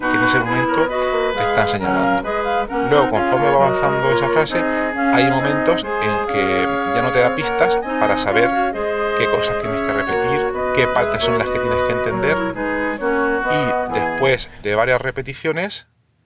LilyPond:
<<
  \new Staff \with { instrumentName = "flute" } { \time 4/4 \tempo 4 = 134 b'4. cis''8 dis''4 f''4 | fis''8 f''8 dis''8 f''8 fis''4 f''4 | dis''4 cis''4 dis''4 f''4 | dis''4 gis''4 f''2~ |
f''8 fis''4 gis''4 f''4 dis''8~ | dis''4. e''4 fis''4 dis''8~ | dis''8 e''4 dis''4. cis''4 | b'4 cis''4 dis''4 gis''4 | }
  \new Staff \with { instrumentName = "oboe" } { \time 4/4 fis'4 gis'8 ais'8 b'2 | ais'4 b'4 ais'4 gis'8 cis''8 | ais'2 gis'2~ | gis'4 c''4 cis''2~ |
cis''4. dis''4 cis''4 c''8~ | c''4. cis''2 b'8~ | b'4 cis''8 b'4. ais'4 | gis'4 fis'2 gis'4 | }
  \new Staff \with { instrumentName = "clarinet" } { \time 4/4 dis'4 e'4 fis'4 gis'4 | cis'4 gis'4 cis'8 dis'8 f'4 | fis'4 f'4 dis'4 cis'4 | dis'4 gis'2.~ |
gis'8 ais'4 dis'4 f'8 fis'8 gis'8~ | gis'2~ gis'8 fis'4.~ | fis'8 gis'8 fis'2~ fis'8 e'8 | dis'4 cis'4 b2 | }
  \new Staff \with { instrumentName = "bassoon" } { \time 4/4 b,4 b4. ais8 gis4 | fis4 gis4 ais8 c'8 cis'8 ais8 | fis8 gis8 ais4 c'4 cis'4 | c'4 gis4 cis'2 |
c'8 ais4 c'4 cis'4 gis8~ | gis4. cis'4 ais4 b8~ | b8 gis8 ais8 b4. fis4 | gis4 ais4 b4 e4 | }
>>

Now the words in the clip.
que en ese momento te están señalando. Luego, conforme va avanzando esa frase, hay momentos en que ya no te da pistas para saber qué cosas tienes que repetir, qué partes son las que tienes que entender y después de varias repeticiones